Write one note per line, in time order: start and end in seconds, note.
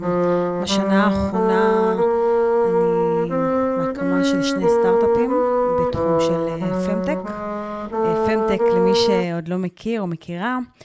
0.01 0.67 F3
0.67 1.32 G3
1.32 1.96 A3
1.96 3.28 A#3
3.28 3.94 C4
3.95 4.61 C#4
4.61 5.27 A#3
5.27 5.92 B3
5.92 6.58 E3
6.60 7.23 F#3
7.23 7.89 G#3
7.91 8.57 A3
8.57 9.23 A#3